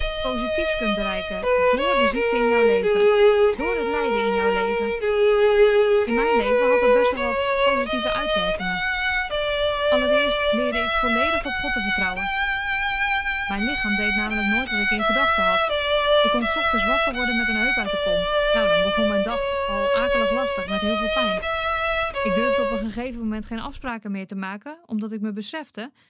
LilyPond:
\new Staff \with { instrumentName = "violin" } { \time 4/4 \tempo 4 = 84 dis''2 b'8 cis''8 ais'4 | gis'4 ais'2 gis'4~ | gis'8 ais'8 b'4 cis''4 dis''4 | fis''4 d''2 e''4 |
fis''4 g''2 fis''4 | g''8 fis''8 e''4 d''4 e''4 | fis''4 d''2 cis''4~ | cis''4 dis''4 e''4 cis''4 | }